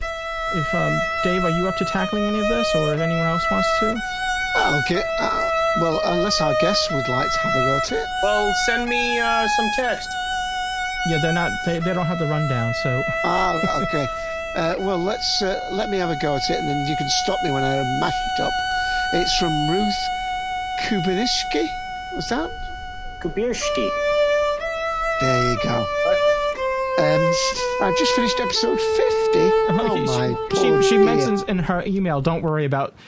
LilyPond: \new Staff \with { instrumentName = "violin" } { \time 4/4 \tempo 4 = 61 e''2 dis''4 e''4 | fis''4 e''4 dis''4 e''4 | fis''4 gis''4 fis''2 | e''2. fis''4~ |
fis''1~ | fis''1 | d''4 e''4 d''4 c''4 | b'4 a'2 g'4 | }